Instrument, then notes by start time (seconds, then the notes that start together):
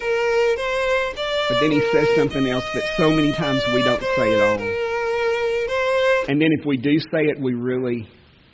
violin
0.00 A#4
0.56 C5
1.16 D5
1.70 A#4
2.30 D#5
3.41 D5
4.00 C5
4.58 A#4
5.67 C5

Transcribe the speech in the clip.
But then he says something else that so many times we don't say at all. And then if we do say it, we really,